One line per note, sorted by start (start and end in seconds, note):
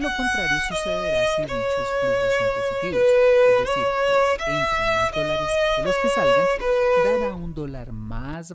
0.00 0.71 F#5
0.71 1.44 D#5
1.48 2.92 C#5
2.92 3.65 B4
3.65 4.38 C#5
4.39 5.12 E5
5.12 5.85 D#5
5.85 6.58 C#5
6.60 7.33 B4